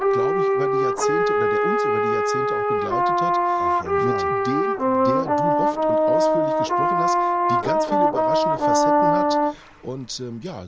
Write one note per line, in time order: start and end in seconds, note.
0.00 0.95 G4
1.00 2.90 G#4
2.90 3.85 F4
3.86 4.78 G4
4.78 5.26 C4
5.27 5.74 D4
5.74 6.69 D#4
6.69 7.64 F4
7.65 7.88 D#4
7.88 8.12 D4
8.15 8.59 D#4
8.59 9.54 D4